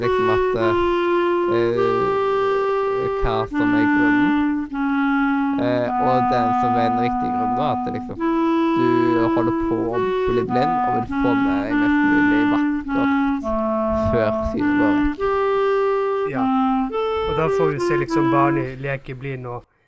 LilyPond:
\new Staff \with { instrumentName = "clarinet" } { \time 4/4 \tempo 4 = 103 fis'4 f'2 g'4~ | g'2 d'2 | cis'2 b2~ | b2 e'2~ |
e'4 fis'4 b4 cis'4 | d'2 cis'4 a4~ | a4 d'4 g'2 | c'4 a'4 g'8 f'8 e'4 | }